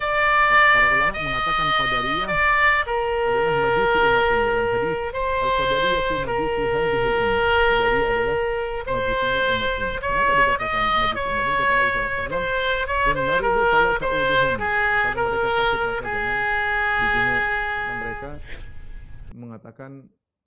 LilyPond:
\new Staff \with { instrumentName = "oboe" } { \time 4/4 \tempo 4 = 105 d''2 dis''2 | d''4 ais'2.~ | ais'4 c''2 ais'4~ | ais'2.~ ais'8 c''8~ |
c''4. cis''4 dis''4 cis''8~ | cis''4. c''4 cis''8 c''8 ais'8~ | ais'8 c''4 gis'4 ais'4. | gis'1 | }